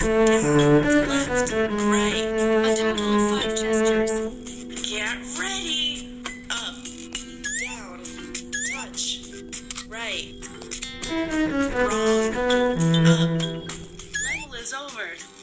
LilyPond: \new Staff \with { instrumentName = "cello" } { \time 4/4 \tempo 4 = 141 a4 d4 d'8 cis'8 b8 a8 | gis4 a2 gis4 | a2 b2~ | b1~ |
b1~ | b1~ | b2 e'8 dis'8 cis'8 b8 | a4 b4 e2 | }